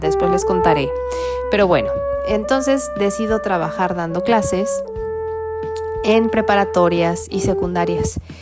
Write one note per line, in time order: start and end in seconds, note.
0.01 0.40 G4
0.40 0.80 A4
0.80 1.61 B4
1.66 2.41 C#5
2.41 4.03 D5
4.07 4.85 C#5
4.85 7.28 A4
7.29 7.70 G4
7.71 8.11 A4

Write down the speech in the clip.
después les contaré. Pero bueno, entonces decido trabajar dando clases en preparatorias y secundarias.